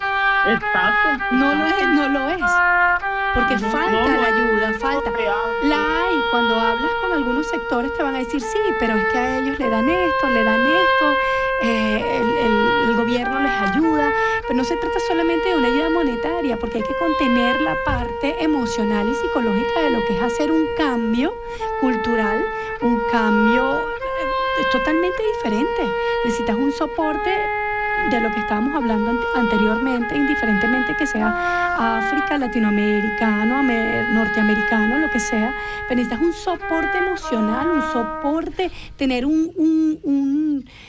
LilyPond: \new Staff \with { instrumentName = "oboe" } { \time 4/4 \tempo 4 = 50 g'8 gis'8 g'4 f'8 g'8 a'4 | ais'2. a'4 | c''2 ais'4 g'8 a'8 | ais'2 c''4 ais'4~ |
ais'2 a'4 ais'4 | c''4 ais'4. gis'4. | ais'4 gis'4 f'8 g'8 gis'4~ | gis'2~ gis'8 g'8 dis'4 | }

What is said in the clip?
Exacto. No lo es, no lo es. Porque falta No, no la ayuda, falta. real, sí. La hay. Cuando hablas con algunos sectores te van a decir, sí, pero es que a ellos le dan esto, le dan esto, eh, el, el- el gobierno les ayuda. Pero no se trata solamente de una ayuda monetaria, porque hay que contener la parte emocional y psicológica de lo que es hacer un cambio cultural, un cambio eh, totalmente diferente. Necesitas un soporte de lo que estábamos hablando ant- anteriormente, indiferentemente que sea África, latinoamericano, amer- norteamericano, lo que sea, pero necesitas un soporte emocional, un soporte, tener un, un, un